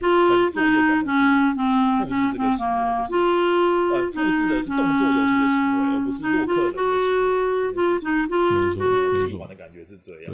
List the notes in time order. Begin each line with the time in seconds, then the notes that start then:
0.01 F4
0.53 D#4
1.05 C#4
1.55 C4
2.07 C#4
2.36 C4
2.57 A#3
3.09 F4
4.12 D#4
4.66 C#4
6.20 D#4
6.46 F4
6.74 F#4
7.74 F4
8.01 D#4
8.28 F4
8.76 F#4